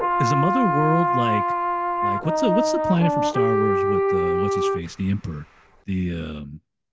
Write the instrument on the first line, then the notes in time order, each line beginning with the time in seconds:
trombone
0.00 F4
2.23 D#4
2.98 D4
3.34 G4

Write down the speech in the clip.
is a Mother World like like what's the what's the planet from Star Wars with uh what's his face the Emperor the um